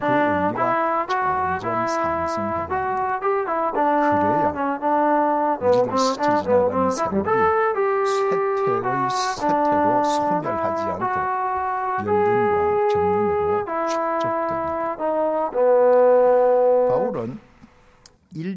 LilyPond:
\new Staff \with { instrumentName = "trombone" } { \time 4/4 \tempo 4 = 112 d'4 e'4 fis'4 e'4~ | e'4 fis'4 g'8 e'8 d'4~ | d'8 cis'8 d'4. b8 c'8 d'8 | b8 c'8 e'16 g16 a'4 g'4.~ |
g'8 fis'4 d'2 e'8~ | e'8 fis'2 gis'4.~ | gis'4. e'2~ e'8 | dis'4 b2. | }